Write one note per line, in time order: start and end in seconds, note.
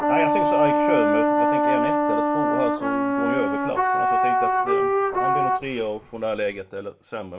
0.00 2.80 D4
2.80 3.73 C#4
3.75 4.66 F#4
4.66 5.13 G4
5.14 5.61 F#4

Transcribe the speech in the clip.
Nej, jag tänker så Ike Schirmer. Jag tänker en ett eller två här så går han ju över klassen. Alltså jag tänkte att eh, han blir nog trea från det här läget eller sämre.